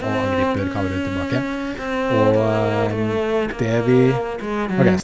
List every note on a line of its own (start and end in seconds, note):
0.00 0.57 C4
0.57 1.75 C#4
1.78 2.34 C4
2.34 2.90 A#3
2.90 3.49 A3
3.51 4.39 A#3
4.40 4.69 G#3
4.69 4.98 F#3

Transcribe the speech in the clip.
og angriper Kaoru tilbake. Og uh, det vi Ok, Så